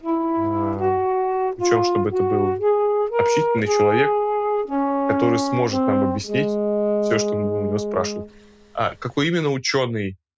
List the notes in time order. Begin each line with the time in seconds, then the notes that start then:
0.00 E4
0.76 F#4
1.55 F4
2.08 F#4
2.58 G#4
3.09 A#4
3.64 G#4
4.65 C#4
5.68 C4
6.20 G#3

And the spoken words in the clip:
а, причем, чтобы это был общительный человек, который сможет нам объяснить все, что мы у него спрашиваем. А какой именно ученый,